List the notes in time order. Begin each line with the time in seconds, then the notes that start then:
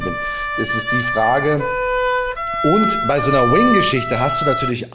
0.00 D5
1.58 B4
2.35 E5
3.16 D5
3.94 E5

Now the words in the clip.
bin. Das ist die Frage, und bei so einer Wing-Geschichte hast du natürlich